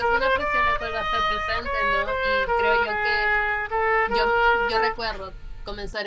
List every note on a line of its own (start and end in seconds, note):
0.00 0.19 A#4
0.19 0.39 C5
0.39 0.79 D5
0.79 1.61 D#5
1.64 2.05 C#5
2.06 2.47 C5
2.47 2.87 A#4
2.87 3.69 G#4
3.70 4.09 A4
4.09 4.71 A#4
4.73 4.93 A4